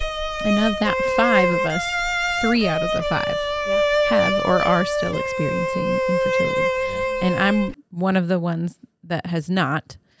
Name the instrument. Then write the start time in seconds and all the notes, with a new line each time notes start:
violin
0.00 D#5
0.84 C5
1.69 F5
2.60 D#5
3.01 D5
5.12 C5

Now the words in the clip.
and of that five of us, three out of the five Yeah. have or are still experiencing infertility. Yeah. And I'm one of the ones that has not.